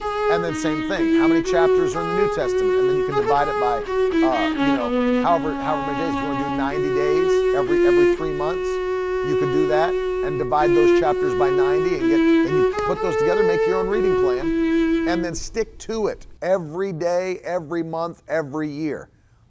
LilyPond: \new Staff \with { instrumentName = "viola" } { \time 4/4 \tempo 4 = 125 gis'4 dis'4 e'4 fis'4 | gis'4 fis'4. gis'16 a'16 gis'4 | fis'8 e'8 dis'8 cis'8 b4 cis'4~ | cis'2 fis'2 |
f'4 fis'2.~ | fis'2 f'4 fis'4~ | fis'4 e'4 fis'8 gis'8 a'4~ | a'4 fis'4 e'2 | }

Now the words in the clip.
And then same thing, how many chapters are in the New Testament? And then you can divide it by, uh, you know, however however many days. If you want to do 90 days every every three months, you could do that. and divide those chapters by 90 and get, then you put those together, make your own reading plan, and then stick to it every day, every month, every year.